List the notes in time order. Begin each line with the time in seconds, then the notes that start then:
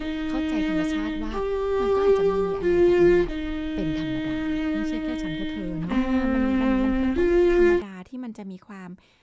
0.00 D#4
1.32 G4
2.62 F4
3.27 D#4
5.88 C4
7.16 F4